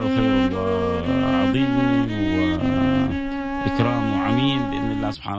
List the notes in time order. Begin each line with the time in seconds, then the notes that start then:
0.00 C4
0.51 A#3
1.04 C4
1.56 C#4
2.08 D#4
2.59 C4
3.10 C#4